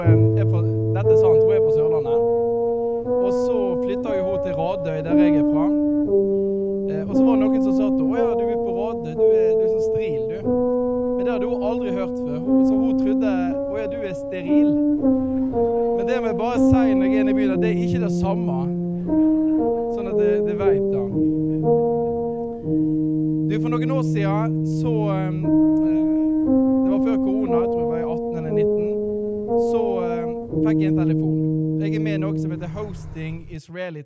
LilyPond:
\new Staff \with { instrumentName = "tuba" } { \time 4/4 \tempo 4 = 59 a,4 a4 ais4 b4 | cis'4 d'4 g4 c'4 | ais4 a4~ a16 b4.~ b16~ | b16 c'4 cis'4 d'8 c'8 ais8.~ |
ais16 c'4 f4. dis'8 ais8 gis16~ | gis16 g8 dis8 ais4 dis4.~ dis16~ | dis4 dis'4 c'4 ais4 | gis4 ais4 dis2 | }